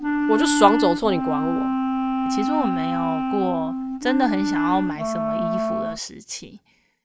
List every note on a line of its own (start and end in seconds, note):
0.00 1.00 D4
1.01 4.00 C4
4.00 4.95 D4
4.95 5.95 A3